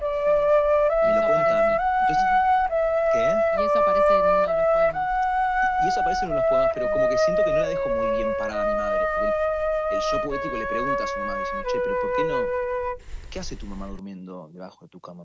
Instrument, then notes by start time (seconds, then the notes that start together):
flute
0.00 D5
0.89 E5
1.78 F#5
2.69 E5
3.57 D5
4.47 E5
4.93 F#5
6.28 E5
6.74 D#5
7.63 C#5
8.50 D#5
10.29 C#5
11.63 B4